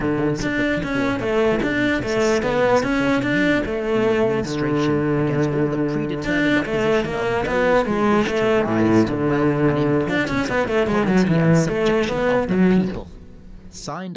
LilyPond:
\new Staff \with { instrumentName = "cello" } { \time 4/4 \tempo 4 = 149 d4 d'4 cis'4 a4 | d'4 a4 b4 cis'4 | d'4 a2 d4~ | d2.~ d8 d'8~ |
d'8 a4 ais4 b4 gis8~ | gis8 a4 a,4 d4.~ | d4 d'8 cis'8 b8 a8 gis8 fis8 | e4 a4 b4 fis4 | }